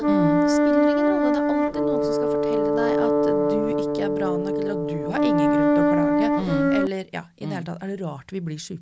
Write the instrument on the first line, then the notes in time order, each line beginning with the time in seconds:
bassoon
0.00 D4
1.72 D3
5.13 D4
6.46 C#4